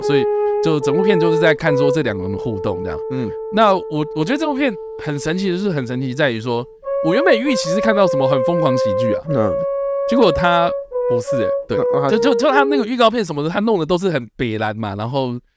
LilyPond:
\new Staff \with { instrumentName = "horn" } { \time 4/4 \tempo 4 = 149 gis'2 a'2 | b'4 a'2.~ | a'1~ | a'1~ |
a'4 cis''4. c''8 cis''4 | c''2. cis''4~ | cis''2. b'4 | cis''4 b'4 ais'4 gis'4 | }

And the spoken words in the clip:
所以就整部片就是在看说这两个人的互动这样。嗯，那我我觉得这部片很神奇，就是很神奇在于说。我原本预期是看到什么很疯狂喜剧啊，嗯，结果他不是诶、欸，对，嗯、就就就他那个预告片什么的，他弄的都是很北烂嘛，然后